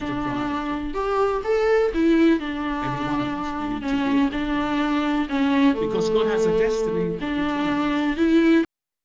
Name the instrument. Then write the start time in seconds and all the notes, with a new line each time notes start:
viola
0.00 D4
0.94 G4
1.44 A4
1.94 E4
2.39 D4
3.81 C#4
4.32 D4
5.29 C#4
5.74 A3
7.20 D4
8.16 E4